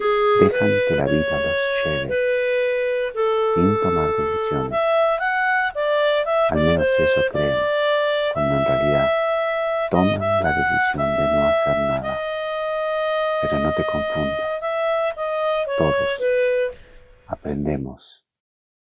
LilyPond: \new Staff \with { instrumentName = "clarinet" } { \time 4/4 \tempo 4 = 115 gis'4 b'4 cis''2 | b'2 a'2~ | a'4 e''4 fis''4 d''4 | e''8 d''8 c''4 d''2 |
e''2. dis''8 e''8 | fis''4 e''2 dis''4~ | dis''1 | e''4 dis''4 cis''4 b'4 | }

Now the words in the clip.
dejan que la vida los lleve sin tomar decisiones al menos eso creen, cuando en realidad toman la decisión de no hacer nada. Pero no te confundas. Todos aprendemos